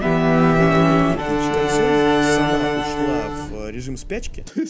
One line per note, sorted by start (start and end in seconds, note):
0.00 1.16 E3
0.00 0.58 B3
0.00 1.15 G4
0.00 1.15 E5
0.58 1.16 C#4
1.15 3.46 D3
1.15 3.48 D4
1.15 3.45 A4
1.15 3.49 F#5